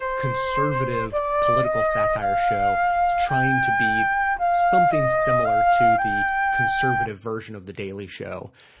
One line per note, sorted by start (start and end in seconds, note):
0.00 1.09 C5
1.12 1.63 D5
1.63 2.18 D#5
2.20 3.28 F5
3.28 4.37 G5
4.38 4.91 F5
4.91 5.44 D#5
5.44 5.98 F5
5.98 7.07 G5